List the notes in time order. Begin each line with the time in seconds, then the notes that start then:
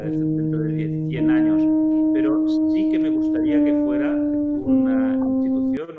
0.00 D#3
1.16 D#4
3.45 D4
4.65 C4